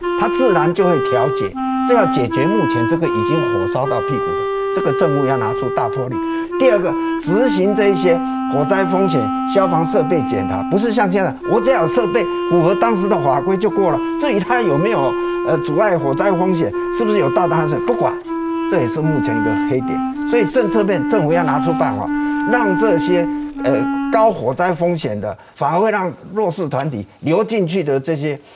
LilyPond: \new Staff \with { instrumentName = "clarinet" } { \time 4/4 \tempo 4 = 79 f'4 g'4 c'4 e'4 | f'4 g'2. | e'8 f'8 e'8 d'8 c'2~ | c'2. f'4~ |
f'2 e'4 f'4~ | f'4 e'4 f'2 | e'4 d'4 c'8 d'8 e'8 d'8 | c'4 d'2 cis'4 | }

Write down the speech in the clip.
它自然就会调节。这要解决目前这个已经火烧到屁股的这个政务，要拿出大魄力。第二个，执行这一些火灾风险消防设备检查，不是像现在，我只要有设备符合当时的法规就过了。至于它有没有呃阻碍火灾风险，是不是有大的水，不管，这也是目前一个黑点。所以政策面政府要拿出办法，让这些呃高火灾风险的，反而会让弱势团体流进去的这些